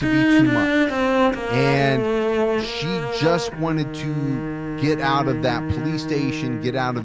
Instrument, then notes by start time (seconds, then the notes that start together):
cello
0.01 D#4
0.45 D4
0.89 C4
1.34 A#3
1.77 A3
2.64 A#3
3.52 D#3